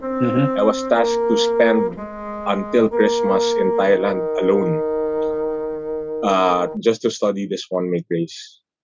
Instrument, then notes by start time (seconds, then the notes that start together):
bassoon
0.00 C4
0.93 A#3
1.96 G#3
2.90 A#3
3.86 D#3